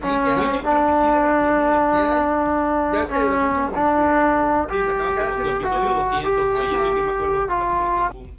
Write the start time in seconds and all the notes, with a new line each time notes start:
0.02 C#4
0.63 D4
3.09 C#4
3.74 D4
4.69 G4
5.63 F#4
6.23 G4
7.48 F4